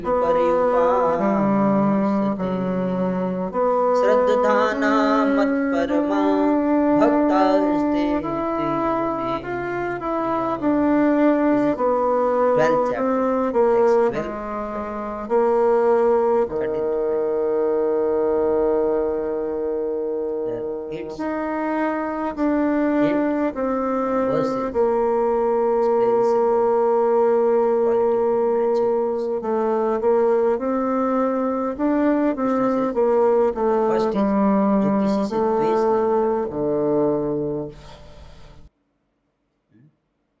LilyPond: \new Staff \with { instrumentName = "bassoon" } { \time 4/4 \tempo 4 = 51 b4 g4 fis4 b4 | cis'4 d'2 e'4 | f'8 e'8 d'4 b4 c'8 ais8 | gis4 ais4 dis2~ |
dis2 dis'4 d'4 | c'4 ais2.~ | ais4 a8 ais8 c'4 d'8 c'8 | ais8 a8 g4 a4 d4 | }